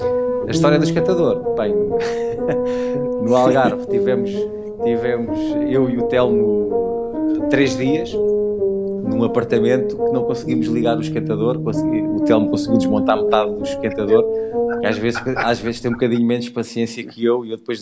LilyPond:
\new Staff \with { instrumentName = "tuba" } { \time 4/4 \tempo 4 = 128 b4 e4 b4 ais8 gis8 | ais4 b2.~ | b16 g4 gis4 ais4 dis'8 d'16~ | d'16 c'8 ais8 gis4 ais4 dis'8 d'16~ |
d'16 c'8 ais8 gis4 g4 c'8 ais16~ | ais16 gis4 ais4 dis4.~ dis16~ | dis4 dis'4 d'4 c'4 | gis4 cis'4 a4 ais4 | }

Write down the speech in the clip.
A história do escatador, bem, no Algarve tivemos, tivemos eu e o Telmo três dias num apartamento que não conseguimos ligar o esquentador, consegui, o Telmo conseguiu desmontar metade do esquentador, que às vezes, às vezes tem um bocadinho menos paciência que eu, e eu depois